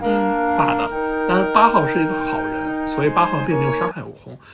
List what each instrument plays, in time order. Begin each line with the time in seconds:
0.00 bassoon A#3, clarinet D4, oboe A#4, flute F5
0.89 bassoon D#3, clarinet D#4, flute G5
2.63 bassoon D#4
3.03 bassoon G#3, oboe C5, flute G#5
3.48 bassoon A#3, oboe C#5